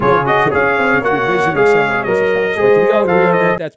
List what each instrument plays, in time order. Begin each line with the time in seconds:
0.00 tuba C#3, trombone F4, horn G#4, trumpet C#5
0.25 trombone F#4, trumpet D#5
0.47 tuba C#4, trombone G#4, horn C#5
0.54 trumpet F5
0.78 tuba C4
1.01 tuba A#3, trombone F#4, trumpet F#5
1.54 tuba G#3, trombone G#4, trumpet F5
2.03 tuba F#3, trombone A#4, trumpet D#5
2.56 tuba G#3, trombone G#4, horn C5
3.05 tuba F3, trombone A4, trumpet F5
3.32 trumpet D#5